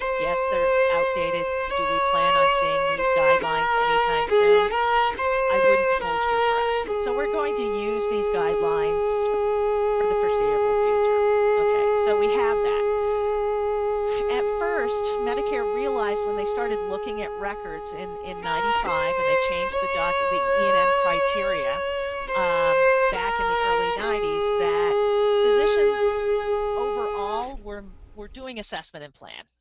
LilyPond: \new Staff \with { instrumentName = "violin" } { \time 4/4 \tempo 4 = 70 c''2 cis''4. c''8 | ais'4 gis'8 ais'8 c''4 ais'4 | gis'1~ | gis'1~ |
gis'1~ | gis'4. ais'8 c''4 cis''4~ | cis''2 c''4 ais'4 | gis'1 | }